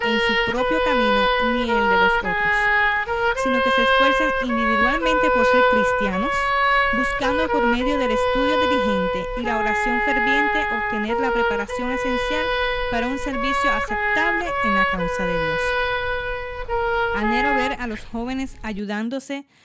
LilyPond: \new Staff \with { instrumentName = "oboe" } { \time 4/4 \tempo 4 = 108 ais'4 b'2 ais'4 | gis'4. ais'8 c''2 | cis''4 b'2 cis''4~ | cis''4 b'8 ais'8 b'2~ |
b'4 gis'2. | ais'4 b'2. | cis''4 gis'4 cis''4 b'4~ | b'2 ais'4 gis'4 | }